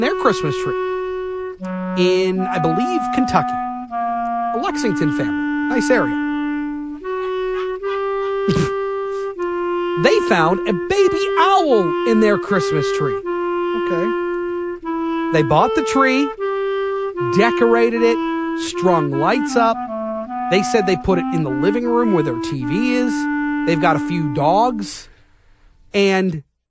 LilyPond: \new Staff \with { instrumentName = "clarinet" } { \time 4/4 \tempo 4 = 77 fis'2 fis4 b4~ | b4 ais4 d'2~ | d'4 fis'4 g'2 | f'2 g'4 f'4 |
g'4 f'2 e'4 | a'4 g'4 f'4 e'4 | f'8 e'16 d'16 c'16 b16 a8 b4 c'8 d'8 | e'4 d'2. | }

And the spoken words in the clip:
their Christmas tree in, I believe, Kentucky. A Lexington family. Nice area. they found a baby owl in their Christmas tree. Okay. They bought the tree, decorated it, strung lights up. They said they put it in the living room where their TV is. They've got a few dogs, and